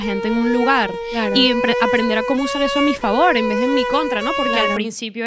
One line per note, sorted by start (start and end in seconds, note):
0.01 1.18 A#4
1.18 2.37 B4
2.37 2.97 C#5
3.01 4.19 B4
4.19 4.77 C#5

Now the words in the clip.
gente en un lugar y aprender a cómo usar eso a mi favor en vez de en mi contra, ¿no? Porque al principio